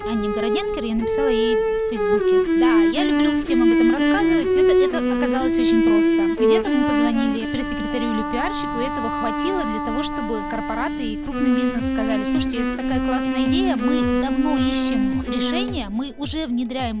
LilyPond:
\new Staff \with { instrumentName = "viola" } { \time 4/4 \tempo 4 = 122 gis'2 a'2 | gis'8 fis'8 e'4 d'4 e'4 | d'8 e'8 fis'4 b4 e'4~ | e'4 a8 d'4 cis'8 d'4~ |
d'1~ | d'2. b4 | c'4. b8 c'2 | b4 c'2 b4 | }